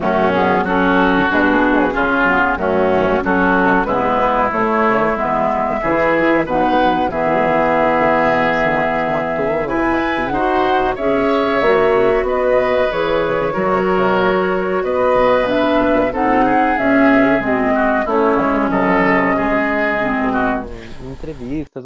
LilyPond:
<<
  \new Staff \with { instrumentName = "flute" } { \time 4/4 \tempo 4 = 93 fis'8 gis'8 a'4 gis'2 | fis'4 a'4 b'4 cis''4 | e''2 fis''4 e''4~ | e''2. gis''4 |
fis''4 e''2 dis''4 | cis''2. dis''4 | e''4 fis''4 e''4 dis''4 | cis''4 dis''2. | }
  \new Staff \with { instrumentName = "oboe" } { \time 4/4 cis'4 fis'2 f'4 | cis'4 fis'4 e'2~ | e'4 gis'4 b'4 gis'4~ | gis'2. b'4 |
c''4 cis''2 b'4~ | b'4 ais'2 b'4~ | b'4 a'8 gis'2 fis'8 | e'4 a'4 gis'4. fis'8 | }
  \new Staff \with { instrumentName = "clarinet" } { \time 4/4 a8 b8 cis'4 d'4 cis'8 b8 | a4 cis'4 b4 a4 | b4 e'4 dis'4 b4~ | b2. e'4 |
fis'4 gis'4 fis'2 | gis'4 fis'2. | d'4 dis'4 cis'4 c'4 | cis'2. c'4 | }
  \new Staff \with { instrumentName = "bassoon" } { \time 4/4 fis,4 fis4 b,4 cis4 | fis,4 fis4 gis4 a4 | gis4 e4 b,4 e4~ | e2. e'4 |
dis'4 cis'4 ais4 b4 | e4 fis2 b4~ | b4 c'4 cis'4 gis4 | a8 gis8 fis4 gis2 | }
>>